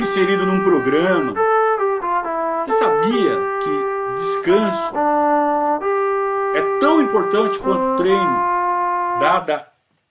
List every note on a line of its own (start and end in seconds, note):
0.00 1.34 G4
1.35 1.78 A4
1.78 2.00 G4
2.01 2.23 F4
2.23 2.68 E4
2.68 3.11 A4
3.11 4.45 G4
4.48 4.93 E4
4.94 5.80 D4
5.80 7.60 G4
7.62 8.07 C4
8.07 9.42 F4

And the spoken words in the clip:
inserido num programa. Você sabia que descanso é tão importante quanto treino dada